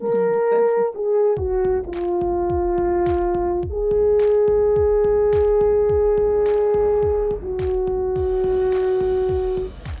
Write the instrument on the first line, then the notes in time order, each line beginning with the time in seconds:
horn
0.00 A#4
0.94 G#4
1.37 F#4
1.86 F4
3.70 G#4
7.41 F#4